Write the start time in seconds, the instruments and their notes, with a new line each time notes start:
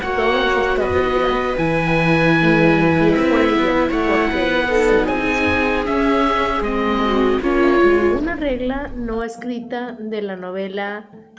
0.00 cello A#3, viola F#4 C#5, oboe F#5
0.77 cello B3, viola B4, oboe D#5
1.57 cello E3, viola E4, oboe G#5
3.12 cello C4, oboe E5
3.49 cello B3
3.89 cello A3, viola C#5, oboe F#5
4.30 cello B3, viola B4
4.68 viola D#4 A4
5.04 cello C4, viola G#4, oboe G#5
5.85 viola C#4, cello C#4, oboe E5
6.60 cello G#3, viola C4, oboe D#5
7.05 viola F#4
7.41 cello A#3, viola C#4 F4, oboe C#5
7.78 cello G#3, viola F4